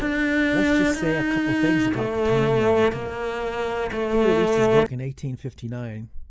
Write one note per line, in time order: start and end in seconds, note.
0.00 0.94 D4
0.94 1.92 D#4
1.94 2.92 A3
2.92 3.90 A#3
3.92 4.86 A3